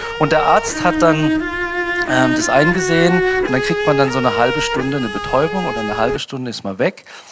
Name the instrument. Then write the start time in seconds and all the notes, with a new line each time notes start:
cello
0.00 A#4
0.72 D#4
1.39 F4
2.06 D#4
2.40 F4
2.75 F#4
3.46 G#4
4.08 A#4
4.79 G#4